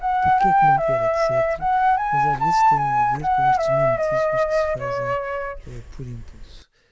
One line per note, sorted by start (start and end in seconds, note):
0.00 0.39 F#5
0.39 0.77 G5
0.77 1.57 E5
1.59 1.96 F#5
1.96 2.36 G#5
2.39 2.77 A5
2.77 3.17 G#5
3.21 3.57 F#5
3.57 3.97 E5
3.97 4.77 D#5
4.79 5.59 C#5